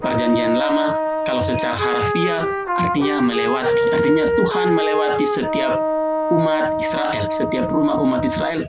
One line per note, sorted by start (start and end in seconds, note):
0.02 1.78 D#4
1.78 2.38 G#4
2.39 2.67 G4
2.67 2.97 F4
3.01 3.31 G4
3.31 3.61 G#4
3.62 4.51 A#4
4.51 5.41 G#4
5.41 8.54 D#4